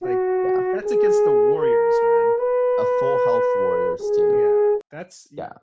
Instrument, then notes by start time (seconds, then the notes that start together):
horn
0.01 F#4
0.82 G#4
1.58 A#4
2.38 B4
3.99 G#4